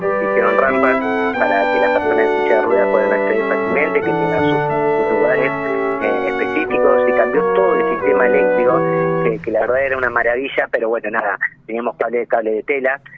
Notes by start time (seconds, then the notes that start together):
0.00 G3 G4 B4 D5
0.66 C4 E4 G4 E5
1.00 A4 F#5
1.33 B3 D4 B4 G5
1.99 A3 F#4 F#5
2.66 G3 B4 E5
3.33 C#4 A4
3.67 F#3
4.01 E3 D4 F#5
4.37 D3
4.69 A3 E5
5.02 B4
5.32 C#4 A4
5.65 G4
6.00 A#3 F#4 F#5
6.68 B3 D5
7.31 F#3 A#3 C#5
7.68 E4
7.99 G3 B3 D4 B4
8.32 F#3
8.67 E3 G4 C#5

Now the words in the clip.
se hicieron rampas para que las personas en silla de ruedas puedan acceder fácilmente, que tengan sus, sus lugares eh, específicos, se cambió todo el sistema eléctrico, que, la verdad era una maravilla, pero bueno, nada, teníamos cable, cable de tela,